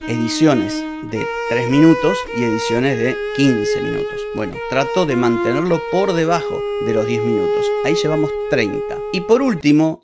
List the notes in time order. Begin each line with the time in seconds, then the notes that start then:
0.01 D#4
1.13 A#4
1.69 B4
2.26 A#4
2.82 G#4
4.53 A#4
5.09 F4
5.67 A#4
6.23 G#4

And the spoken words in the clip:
ediciones de 3 minutos y ediciones de 15 minutos. Bueno, trato de mantenerlo por debajo de los 10 minutos. Ahí llevamos 30. Y por último,